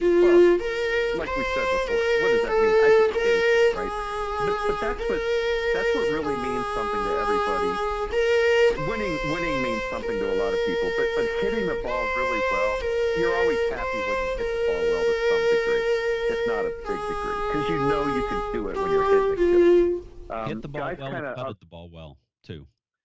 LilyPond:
\new Staff \with { instrumentName = "viola" } { \time 4/4 \tempo 4 = 96 f'4 ais'4 c''4 ais'4 | a'4 ais'4 gis'2 | ais'2 gis'2~ | gis'4 ais'4 c''2 |
ais'2. c''4~ | c''8 ais'4. c''4 ais'4~ | ais'2. gis'4~ | gis'2 g'4 f'4 | }